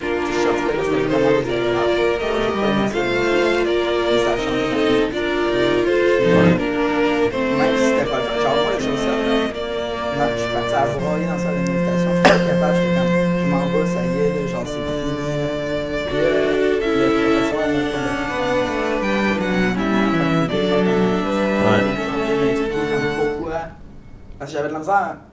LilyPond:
<<
  \new Staff \with { instrumentName = "violin" } { \time 4/4 \tempo 4 = 82 ais'4. c''8 d''4 dis''4 | f''4 d''4 dis''4 d''4 | c''4 ais'4 c''4 d''4 | dis''4 d''2 c''4~ |
c''1 | d''2. e''4 | fis''2 g''8 fis''8 e''4 | d''8 e''2~ e''8 fis''4 | }
  \new Staff \with { instrumentName = "violin" } { \time 4/4 f'4 g'8 a'8 ais'2 | c''4 ais'4. a'8 ais'4 | a'4 f'2.~ | f'1~ |
f'1~ | f'2 a'2~ | a'4 b'2 e'4 | a'4 b'4 a'2 | }
  \new Staff \with { instrumentName = "viola" } { \time 4/4 d'4 dis'4 f'4 g'4 | f'2 dis'4 f'4~ | f'8 dis'8 d'4 c'4 ais4 | c'4 ais2 a4~ |
a1~ | a2 fis'4 e'4 | d'2. cis'4 | d'2 cis'4 a4 | }
  \new Staff \with { instrumentName = "cello" } { \time 4/4 ais4 dis4 ais4 a8 g8 | a4 ais4 c'4 d'8 dis'8 | f'8 f8 ais4 a4 ais4 | a4 ais4 ais,4 f4~ |
f1 | d2 d'4 cis'4 | d'8 cis'8 b8 a8 g8 fis8 g8 e8 | fis4 g4 a4 d4 | }
>>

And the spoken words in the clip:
Tu sais, je suis sorti de là, c'était vraiment désagréable. là. Genre, j'ai pas aimé ça du tout, mais ça a changé ma vie. là, tu sais. Hmm. Puis, Ouais. même si c'était pas le fun, genre moi le jour 7, là, je suis parti à broyer dans la salle de méditation, j'étais pas capable, j'étais comme, je m'en vais, ça y est, là, genre c'est fini. Là. Puis là, le professeur m'a convoqué comme un, un truc, un- une affaire privée, genre comme une petite Ouais. cabine, genre, puis il m'a expliqué comme pourquoi. Parce que j'avais de la misère à,